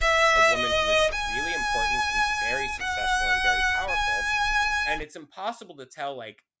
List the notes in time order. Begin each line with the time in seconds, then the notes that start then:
0.01 E5
0.55 D#5
1.12 G#5
2.80 F#5
3.87 G#5